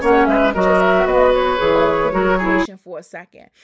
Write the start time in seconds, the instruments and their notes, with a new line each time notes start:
0.00 bassoon A#3, clarinet C#4, oboe C#5, flute F#5
0.25 bassoon G#3, oboe B4, flute E5
0.54 bassoon F#3, clarinet F#4, oboe A#4, flute D#5
0.80 flute E5
1.05 bassoon B3, oboe B4, flute D#5
1.34 flute C#5
1.57 bassoon E3, clarinet G#4
2.12 bassoon F#3, clarinet F#4, oboe A#4
2.38 clarinet E4, oboe G#4